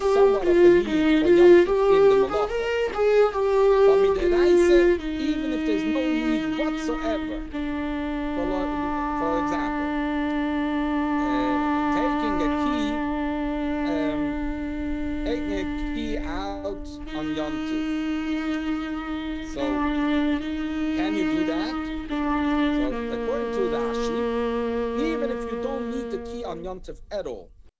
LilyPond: \new Staff \with { instrumentName = "viola" } { \time 4/4 \tempo 4 = 72 g'8 f'8 dis'8 f'8 g'8. gis'16 ais'8 gis'8 | g'4 f'4 dis'2~ | dis'4 d'2.~ | d'1~ |
d'1~ | d'8 dis'2. d'8~ | d'8 dis'2 d'4 ais8~ | ais1 | }